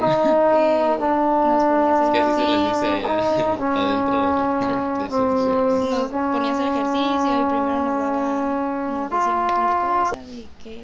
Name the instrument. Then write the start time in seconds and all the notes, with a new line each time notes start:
trombone
0.00 D#4
0.98 D4
3.07 D#4
3.58 C#4
5.08 C4
6.09 C#4
9.11 F4